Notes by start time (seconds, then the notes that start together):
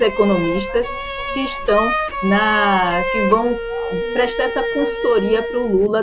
0.00 C5
0.83 C#5
1.67 D#5
2.11 C#5
2.90 C5
3.34 A#4